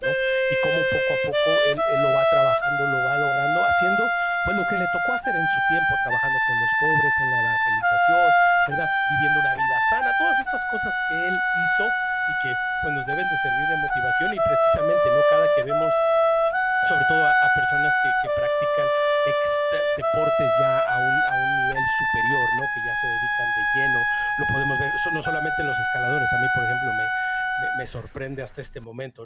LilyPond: \new Staff \with { instrumentName = "clarinet" } { \time 4/4 \tempo 4 = 69 c''4. d''8 e''4 f''4~ | f''2 g''4 a''4~ | a''4 f''4 g''4 a''8 g''8 | fis''2. g''4 |
fis''8 e''8 d''4 e''4 fis''4~ | fis''4 d''2 e''4 | fis''8 g''8 a''4 gis''2~ | gis''4 fis''2. | }